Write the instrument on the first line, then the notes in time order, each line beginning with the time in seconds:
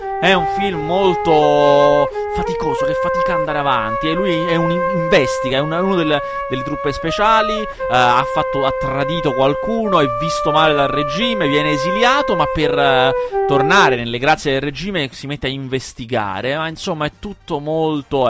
flute
0.00 G4
0.71 G#4
1.40 C5
2.11 G#4
2.44 A#4
2.77 C5
3.47 C#5
4.14 C5
5.54 C#5
7.05 D#5
7.56 C#5
7.78 C5
9.83 D5
11.20 C5
12.60 B4
13.30 G4